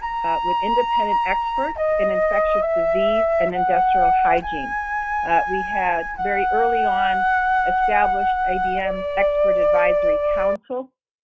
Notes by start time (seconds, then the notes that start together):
0.00 A#5
1.76 D#5
2.61 E5
3.51 F#5
4.41 G#5
6.16 F#5
8.83 D5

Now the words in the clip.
uh, with independent experts in infectious disease and industrial hygiene. Uh, we had very early on established ABM's Expert Advisory Council